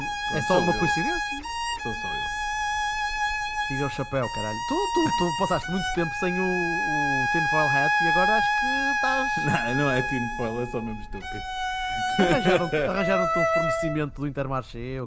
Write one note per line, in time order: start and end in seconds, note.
0.00 1.40 G#5
1.43 1.78 A#5
1.79 4.22 G#5
4.22 5.61 A#5
5.62 5.97 F#5
5.97 11.20 G#5
11.21 12.95 F#5
12.95 13.99 E5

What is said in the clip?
não- Pronto, é só uma eu. coincidência. Sou só eu. Tira o chapéu, caralho. Tu, tu, tu passaste muito tempo sem o, o tinfoil hat e agora acho que estás. Não, não é tinfoil, é só mesmo estúpido. Arranjaram-te arranjaram um fornecimento do Intermarché.